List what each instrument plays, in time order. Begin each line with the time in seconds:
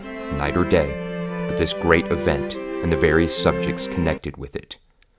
0.00 cello A3, viola C4, violin C5 E5
0.42 cello G3, viola E4
0.85 cello F3, viola A4, violin D5
1.28 violin B4
1.47 violin A4
1.67 viola G4, violin B4
1.74 cello G3
2.11 viola F4
2.51 cello C4, viola E4, violin G4 C5
3.35 cello F3, viola C4, violin A4
3.77 cello G3, violin A#4